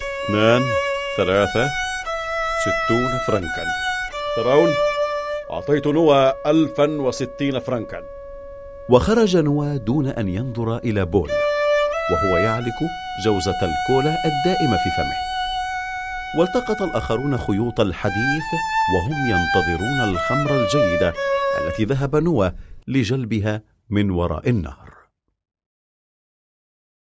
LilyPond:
\new Staff \with { instrumentName = "violin" } { \time 4/4 \tempo 4 = 88 cis''2 fis''4 e''4~ | e''4 fis''4 d''2 | cis''1~ | cis''1~ |
cis''8 d''4 e''4 fis''4.~ | fis''1~ | fis''2~ fis''8 g''8 a''4 | g''4 fis''8 e''8 d''4 cis''4 | }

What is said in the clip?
اثنان ثلاثة ستون فرنكا. ترون؟ أعطيت نوى ألفا وستين فرنكا. وخرج نوى دون أن ينظر إلى بول وهو يعلك جوزة الكولا الدائمة في فمه. والتقط الآخرون خيوط الحديث وهم ينتظرون الخمر الجيدة التي ذهب نوى لجلبها من وراء النهر.